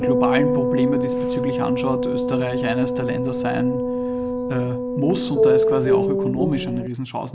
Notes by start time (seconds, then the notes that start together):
0.00 B3
5.34 A3
5.83 G3
6.37 F#3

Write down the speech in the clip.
globalen Probleme diesbezüglich anschaut, Österreich eines der Länder sein äh, muss und da ist quasi auch ökonomisch eine Riesenchance